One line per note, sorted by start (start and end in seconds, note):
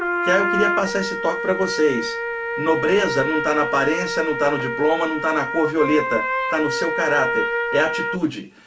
0.00 0.82 F4
0.83 5.76 A#4
5.77 6.54 C5
6.54 8.19 A#4